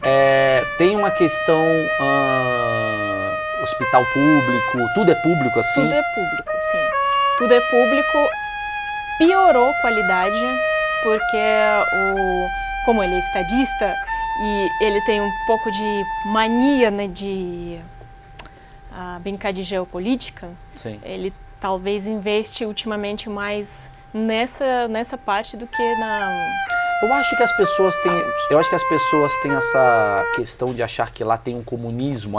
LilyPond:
\new Staff \with { instrumentName = "trumpet" } { \time 4/4 \tempo 4 = 63 d''4 dis''2. | c''4 f''4.~ f''16 dis''8 cis''8 dis''16~ | dis''8. gis''4 f''4 dis''4 f''16~ | f''8. g''2 a''4~ a''16~ |
a''4.~ a''16 g''2~ g''16~ | g''1~ | g''2. a''8 g''8 | f''4 d''4 c''4 ais'4 | }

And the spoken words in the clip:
É, tem uma questão ah, hospital público, tudo é público assim? Tudo é público, sim. Tudo é público. Piorou a qualidade, porque o, como ele é estadista e ele tem um pouco de mania né, de ah, brincar de geopolítica, Sim. ele talvez investe ultimamente mais nessa, nessa parte do que na. Eu acho que as pessoas têm, Saúde. eu acho que as pessoas têm essa questão de achar que lá tem um comunismo